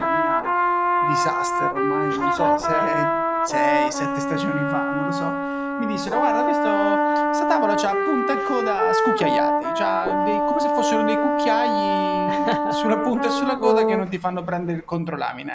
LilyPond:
\new Staff \with { instrumentName = "trombone" } { \time 4/4 \tempo 4 = 137 e'4 f'2. | g'4 f'8 d'8 e'2 | d'4 cis'2.~ | cis'2 d'2~ |
d'2 g'2 | a'4 d'4 e'4 d'4~ | d'1~ | d'2 cis'4 a4 | }